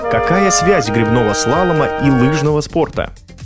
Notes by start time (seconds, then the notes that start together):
0.00 A#3 G#4 D5 F5
0.42 G#3
0.83 D#4 A#4 D#5 G5
1.68 D#3
2.02 C#5